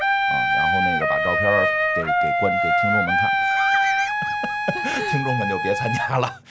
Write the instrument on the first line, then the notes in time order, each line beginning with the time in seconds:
trumpet
0.00 G5
1.01 D#5
2.06 F5
3.07 G5
4.05 G#5